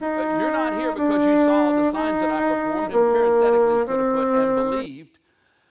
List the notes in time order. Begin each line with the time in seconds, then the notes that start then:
0.00 D#4
0.97 D4
1.94 D#4
2.92 A#3
3.86 C4